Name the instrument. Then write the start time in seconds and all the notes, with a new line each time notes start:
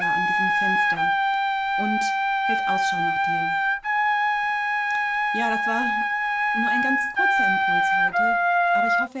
trumpet
0.00 G#5
0.96 G5
3.82 G#5
7.15 G5
8.12 F5